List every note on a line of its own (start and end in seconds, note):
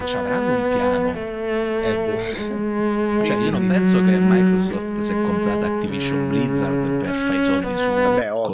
0.00 1.14 B3
1.14 2.32 A3
2.37 3.52 G#3
3.52 4.70 F#3
4.72 5.88 G#3
5.88 7.06 C#3
7.06 7.63 C#4
7.63 8.22 B3